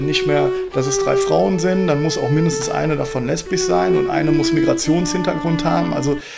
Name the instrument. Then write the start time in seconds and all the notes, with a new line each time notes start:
viola
0.00 F#4
0.71 G4
1.38 A4
3.45 F#4
4.11 E4
4.84 D4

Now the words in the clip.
nicht mehr, dass es drei Frauen sind, dann muss auch mindestens eine davon lesbisch sein und eine muss Migrationshintergrund haben. Also